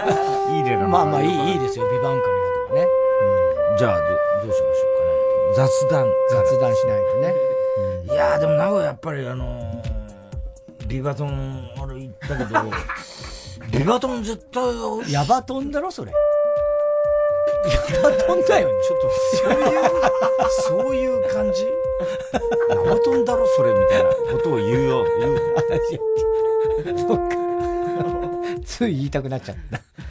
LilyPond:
\new Staff \with { instrumentName = "horn" } { \time 4/4 \tempo 4 = 67 g'2 b'4 c''4 | d''4 c''2.~ | c''4 d''4 c''2~ | c''1~ |
c''2 d''2 | c''1~ | c''4 ais'4 c''4 ais'4~ | ais'4 a'4 f'2 | }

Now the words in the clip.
宿。いい例なのかまあまあいい、いいいですよ。ビバンカの宿はね。じゃあ、ど、どうしましょうかね。雑談。雑談しないとね。いやーでも名古屋やっぱりあのービバトン、俺行ったけど、ビバトン絶対美味しい。ヤバトンだろ、それ。ヤバトンだよね。ちょっと、そういう、そういう感じ？ヤバトンだろ、それ、みたいなことを言うよ、言うの。そっか。つい言いたくなっちゃった。